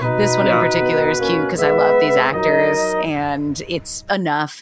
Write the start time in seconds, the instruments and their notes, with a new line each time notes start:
0.00 tuba B2, trombone D#4, horn F#4, trumpet B4
0.80 tuba B3
1.18 tuba A#3, trombone C#4
1.55 tuba G#3, trombone B3, horn B4, trumpet E5
2.32 tuba F#3, trombone D#4, horn A#4, trumpet D#5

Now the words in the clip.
this one in particular is cute because I love these actors, and it's enough.